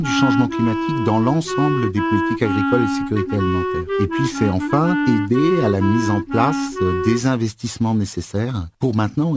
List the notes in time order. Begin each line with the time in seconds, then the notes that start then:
0.02 C#4
0.47 E4
1.44 F#4
1.94 E4
2.39 C#4
3.13 F#4
3.26 C#4
3.36 F#4
3.86 G4
4.07 E4
4.30 C#4
4.57 D4
4.68 E4
4.81 D4
5.30 F#4
5.76 E4
6.26 C#4
6.72 F#4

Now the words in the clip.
du changement climatique dans l'ensemble des politiques agricoles et de sécurité alimentaire. Et puis c'est enfin aider à la mise en place des investissements nécessaires pour maintenant